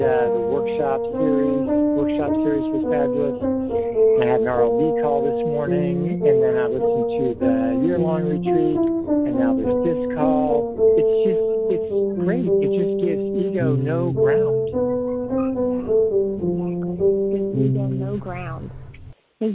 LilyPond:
\new Staff \with { instrumentName = "tuba" } { \time 4/4 \tempo 4 = 106 ais2 c'4 d'4 | dis'4 b4 c'8 ais8 a4 | ais2 f4 a4 | ais4 c'4 f4 f'8 e'8 |
d'8 c'8 b4 c'8 ais8 a4~ | a4 g8 f8 g2 | c4 a4 b4 c'8 b8 | a8 g8 f4 g4 c4 | }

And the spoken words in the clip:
uh, the mm. workshop series, workshop series was fabulous. I had an RLB call this morning, and then I listened to the year-long retreat, and now there's this call. It's just, it's great. It just gives ego no ground. Yeah, exactly. Gives ego no ground. Because